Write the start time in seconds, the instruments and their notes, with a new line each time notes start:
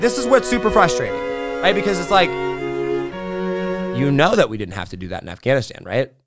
0.00 cello B3, viola F#4, violin B4 D#5
1.04 cello C#4, viola G#4, violin F5
2.06 cello C#3, viola F#4, violin A#4
2.58 viola F4, violin G#4
3.11 cello F#3, viola F#4, violin A#4 C#5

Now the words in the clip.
This is what's super frustrating right? Because it's like you know that we didn't have to do that in afghanistan right?